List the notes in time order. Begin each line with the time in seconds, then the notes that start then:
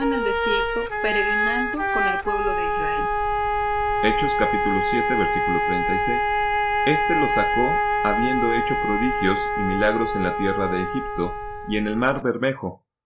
0.00 A#4
0.90 G#4
1.77 G4
2.24 G#4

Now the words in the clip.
en el desierto, peregrinando con el pueblo de Israel. Hechos capítulo 7 versículo 36. Este lo sacó habiendo hecho prodigios y milagros en la tierra de Egipto y en el mar Bermejo